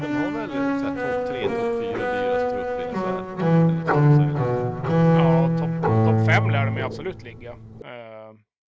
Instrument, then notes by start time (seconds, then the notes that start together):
double bass
0.00 D4
0.48 C#4
0.95 B3
1.47 A#3
1.96 B3
2.93 F#3
3.40 E3
3.92 D3
4.37 B2
4.88 E3
5.85 A2